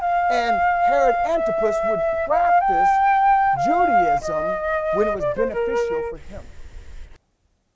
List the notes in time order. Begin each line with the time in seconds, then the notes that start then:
0.00 F5
1.32 E5
2.29 F5
2.60 G5
3.56 F5
4.21 D#5
5.18 D5
5.35 C5
5.52 A#4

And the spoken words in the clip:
And Herod Antipas would practice Judaism when it was beneficial for him.